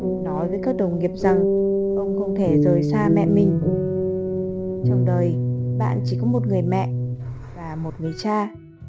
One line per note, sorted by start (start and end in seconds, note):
0.00 1.20 F#3
1.22 2.42 G3
2.46 3.01 D3
3.01 3.61 E3
3.64 4.83 F#3
4.83 7.23 B2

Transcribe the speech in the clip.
nói với các đồng nghiệp rằng ông không thể rời xa mẹ mình. Trong đời, bạn chỉ có một người mẹ và một người cha